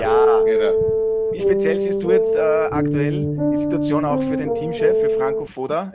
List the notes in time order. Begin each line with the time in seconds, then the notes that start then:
0.01 A3
1.38 G3
2.03 A3
2.71 D3
3.37 D4
4.09 C4
4.45 A#3
4.77 A3